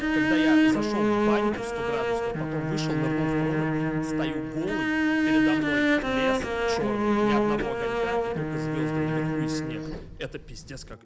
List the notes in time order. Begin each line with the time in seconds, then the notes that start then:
0.00 D#4
0.74 G#3
1.56 A#3
2.34 D#3
4.68 D#4
5.62 D4
6.01 C4
6.43 A#3
6.80 G#3
7.60 A#3
8.35 D#3